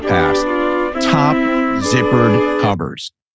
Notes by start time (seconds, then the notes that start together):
0.00 B3 D4 G4 D5
0.46 F4
0.92 C4 E4 E5
1.80 B3 D4 G#4 D5